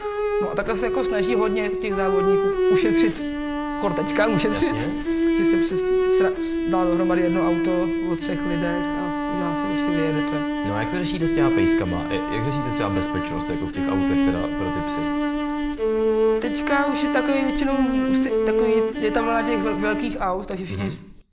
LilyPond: \new Staff \with { instrumentName = "viola" } { \time 4/4 \tempo 4 = 95 gis'4 fis'2 g'4 | fis'8 e'8 d'2. | e'4 fis'4 e'2~ | e'4 d'2.~ |
d'4.~ d'16 e'4 d'4~ d'16~ | d'4.~ d'16 cis'4 d'4~ d'16~ | d'4 a4 d'2 | c'4 a4 d'2 | }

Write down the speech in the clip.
No a takhle se jako snaží hodně těch závodníků ušetřit kortečka ušetřit, Jasně. že se prostě dá dohromady jedno auto o třech lidech a udělá se prostě, vyjede se. No a jak to řešíte s těma pejskama? Jak řešíte třeba bezpečnost jako v těch autech teda pro ty psy? Teďka už je takový většinou, takový, je ta vlna těch vel- velkých aut, takže všichni, mm-hmm.